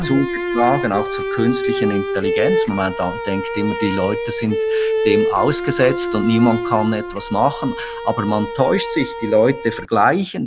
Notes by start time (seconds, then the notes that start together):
0.01 F4
0.92 G4
2.21 A4
2.68 A#4
4.49 A4
5.36 F4
7.17 A#4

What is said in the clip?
zugetragen, auch zur künstlichen Intelligenz. Man denkt immer, die Leute sind dem ausgesetzt und niemand kann etwas machen, aber man täuscht sich. Die Leute vergleichen,